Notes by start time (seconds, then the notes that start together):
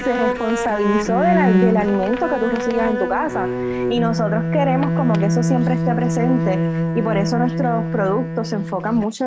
0.00 B3
0.36 A#3
0.69 G#3
1.07 F#3
1.83 B3
3.26 B2
3.95 E3